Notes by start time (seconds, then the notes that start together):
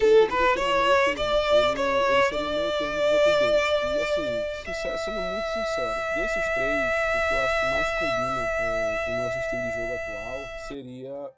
0.00 A4
0.30 B4
0.56 C#5
1.17 D5
1.76 C#5
2.31 D5
4.65 E5